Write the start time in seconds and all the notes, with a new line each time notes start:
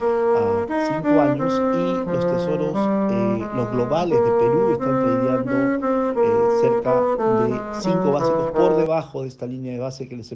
0.00 A#3
0.68 D#4
1.02 D4
1.38 C4
2.05 F3
2.72 G3
3.38 G#3
4.10 A#3
4.78 C4
5.45 C#4
5.81 C4
6.14 A#3
6.84 B3
7.17 A3
7.48 G#3
7.82 F#3
8.17 E3
8.52 D#3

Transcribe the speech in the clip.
a 5 años, y los tesoros, eh, los globales de Perú están tradeando eh, cerca de cinco básicos por debajo de esta línea de base que les he